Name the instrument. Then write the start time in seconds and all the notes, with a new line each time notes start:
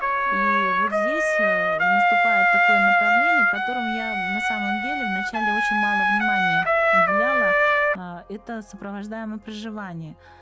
trumpet
0.00 C#5
0.91 D#5
1.79 F5
3.54 F#5
5.33 G#5
6.20 F#5
6.65 E5
7.06 D5